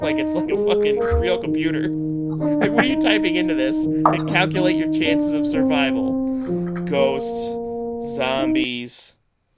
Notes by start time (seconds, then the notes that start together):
0.00 D#4
0.49 G#3
0.96 A#3
1.43 D#3
2.40 D4
2.88 D#4
3.83 D#3
4.55 D#4
5.04 D4
5.53 C4
6.47 F3
6.95 A#3
8.38 D#4